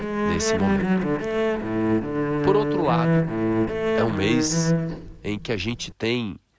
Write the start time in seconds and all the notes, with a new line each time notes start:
0.00 G#3
0.38 A3
0.59 G3
0.81 F#3
1.03 D3
1.19 A3
1.62 A2
2.02 D3
2.87 E3
3.27 A2
3.68 A3
4.10 D#3
4.49 E3